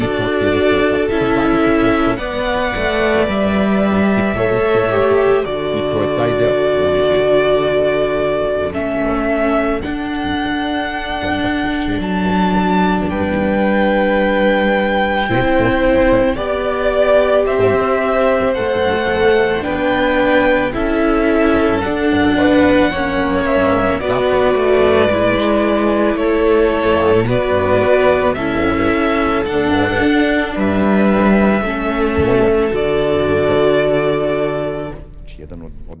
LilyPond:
<<
  \new Staff \with { instrumentName = "violin" } { \time 4/4 \tempo 4 = 55 d''4 e''4 fis''4 e''4~ | e''4 d''2. | e''4 fis''2 a''4 | g''2. d''4 |
e''4 fis''4 g''4 e''4 | fis''4. e''8 d''2 | cis''4 d''4 e''4 fis''4 | e''2 d''2 | }
  \new Staff \with { instrumentName = "violin" } { \time 4/4 a'2 d''2 | cis''4 a'2.~ | a'1 | b'2 c''4 d''4 |
c''2 b'4 a'4~ | a'8 b'8 cis''4 b'2 | a'4 b'4 a'2 | b'4 a'2. | }
  \new Staff \with { instrumentName = "viola" } { \time 4/4 fis'4 e'4 b'2 | a'8 g'8 fis'2. | cis'4 d'2.~ | d'2 e'4 g'4~ |
g'4 a'4 d'4 e'4 | d'4 cis'4 fis'4 e'4~ | e'4 fis'4 e'4 d'4~ | d'4 cis'4 fis'2 | }
  \new Staff \with { instrumentName = "cello" } { \time 4/4 d'4 cis'4 b8 a8 g4 | a4 d2. | a4 d'2 fis4 | g2 c'4 b4 |
c'4 a4 b4 cis'4 | d'4 ais4 b8 a8 gis4 | a4 b4 cis'4 d'4 | g4 a4 d2 | }
>>